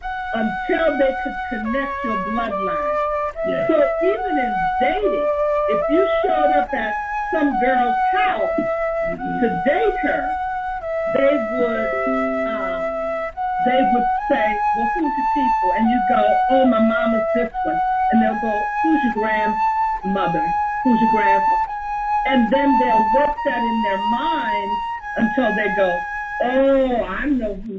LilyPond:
\new Staff \with { instrumentName = "flute" } { \time 4/4 \tempo 4 = 72 fis''2 cis''4 d''4 | e''4 fis''4 d''4 e''8 fis''8 | gis''4 fis''4 e''4 fis''4~ | fis''4 e''2. |
fis''4 gis''4 a''4 fis''4 | e''4 fis''4 gis''4 a''4 | gis''4 a''4 gis''4 a''4 | ais''2 gis''2 | }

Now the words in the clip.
until they could connect your bloodline. Yes. So even in dating, if you showed up at some girl's house Mhm. to date her, they would uh, they would say, "Well, who's your people?" And you go, "Oh, my mama's this one," and they'll go, "Who's your grandmother? Who's your grandfather?" And then they'll work that in their minds until they go, "Oh, I know who